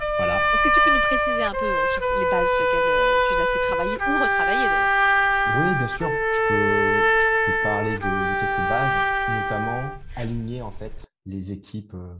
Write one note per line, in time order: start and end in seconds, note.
0.00 1.50 D5
1.52 2.00 C5
2.00 3.99 B4
3.99 5.99 G4
6.00 8.00 A4
8.00 10.00 G4